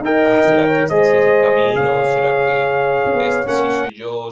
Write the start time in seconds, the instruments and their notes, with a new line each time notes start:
0.00 tuba D#4, trombone A#4, horn D#5, trumpet G5
0.44 tuba D#3
0.66 horn C#5
0.89 tuba G#3, trombone G#4, horn C5, trumpet D#5
1.74 tuba C#3, horn C#5, trumpet F5
3.05 tuba C#4
3.12 tuba B3
3.46 tuba A#3, trombone C#4, trumpet F#5